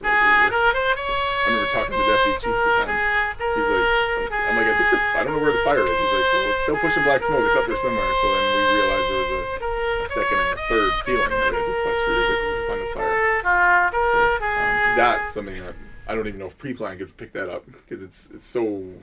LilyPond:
\new Staff \with { instrumentName = "oboe" } { \time 4/4 \tempo 4 = 125 gis'4 ais'8 c''8 cis''2 | c''4 ais'4 gis'4 ais'4~ | ais'4 gis'2 ais'4 | c''2 gis'4 ais'4 |
c''1 | ais'4 cis''4 dis''4 cis''8 c''8 | ais'2. a'4 | f'4 ais'4 gis'2 | }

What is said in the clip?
We're like, well, where? I remember talking to the deputy chief at the time. He's like, I'm, I'm like, I think the I don't know where the fire is. He's like, well, it's still pushing black smoke. It's up there somewhere. So then we realized there was a, a second and a third ceiling that we had to bust through to get to find the fire. So um, that's something that I don't even know if pre-plan could pick that up because it's it's so